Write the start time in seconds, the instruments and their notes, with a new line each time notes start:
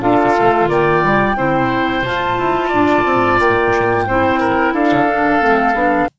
0.00 bassoon D4, clarinet F4, oboe A4, flute F5
0.37 bassoon A3
0.68 bassoon A#3, oboe D5, flute G5
1.03 bassoon G3
1.35 bassoon C4, clarinet E4, oboe C5
2.03 clarinet F4, bassoon F4, flute A5
2.38 bassoon E4
2.68 bassoon D4, oboe D5
3.05 bassoon C4
3.39 bassoon A#3, flute G5
4.07 bassoon C4, clarinet E4, oboe C5
4.39 oboe A#4
4.72 bassoon D4, oboe A4, flute F5
5.08 clarinet D4
5.41 bassoon A3, clarinet C4
5.73 bassoon B3, clarinet D4